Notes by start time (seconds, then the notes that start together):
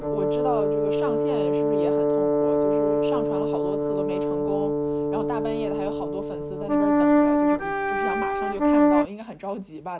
0.00 D3
6.66 D4
7.58 G4
8.58 D4